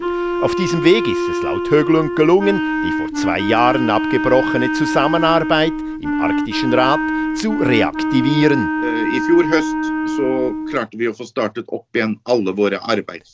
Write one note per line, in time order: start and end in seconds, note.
0.00 2.37 F4
2.37 3.09 D#4
3.10 3.34 D4
3.35 5.99 D#4
6.00 6.47 D4
6.47 7.43 D#4
7.44 7.90 D4
7.90 10.78 D#4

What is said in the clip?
Auf diesem Weg ist es laut Höglund gelungen, die vor zwei Jahren abgebrochene Zusammenarbeit im Arktischen Rat zu reaktivieren. Äh, I fjor høst så klarte vi å få startet opp igjen alle våre arbeids...